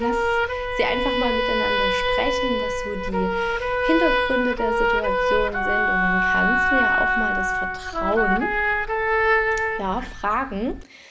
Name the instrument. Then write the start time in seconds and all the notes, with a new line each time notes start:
oboe
0.00 A#4
0.48 B4
3.12 A#4
3.60 B4
4.58 A#4
5.02 B4
5.53 F#4
7.92 E4
8.16 F#4
8.39 G#4
8.87 A4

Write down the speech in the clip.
lass sie einfach mal miteinander sprechen, was so die Hintergründe der Situation sind. Und dann kannst du ja auch mal das Vertrauen, ja, fragen,